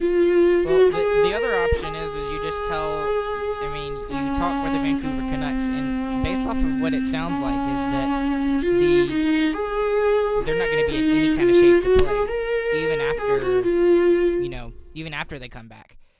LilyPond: \new Staff \with { instrumentName = "viola" } { \time 4/4 \tempo 4 = 132 f'4. fis'8 gis'4 ais'4 | gis'1~ | gis'4 cis'2 c'4~ | c'1 |
cis'2. f'4 | dis'4 gis'2 ais'4 | dis'4 f'4 fis'8 gis'8 ais'4~ | ais'4 gis'8 fis'8 f'2 | }